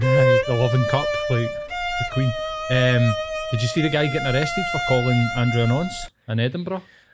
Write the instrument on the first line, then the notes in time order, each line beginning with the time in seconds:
violin
0.02 C5
0.42 D5
1.69 F5
2.10 D#5
3.76 F5